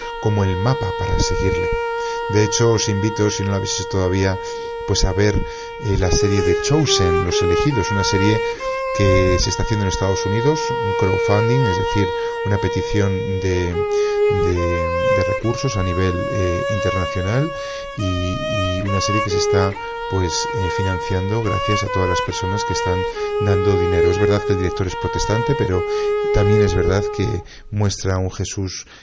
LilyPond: \new Staff \with { instrumentName = "violin" } { \time 4/4 \tempo 4 = 70 ais'1~ | ais'2. gis'4 | g'8 gis'8 ais'4 c''4 ais'4~ | ais'1 |
gis'4 c''4 cis''2~ | cis''4 dis''4 cis''8 gis'8 ais'4~ | ais'4 cis''8 b'8 ais'4 gis'4~ | gis'4 ais'4 gis'2 | }